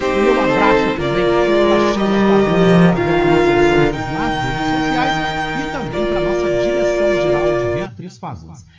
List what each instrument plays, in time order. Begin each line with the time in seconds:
0.00 cello C4, viola D#4, violin G4 C5
0.48 violin A4
0.96 cello A#3, viola F4, violin A#4 D5
1.46 cello G#3
1.95 cello G3, viola G4, violin D#5
2.48 cello F3
2.95 cello D#3, viola F4, violin F5
3.45 cello D3
3.91 cello D#3, viola D#4, violin G5
5.91 cello A#3, viola F4, violin D5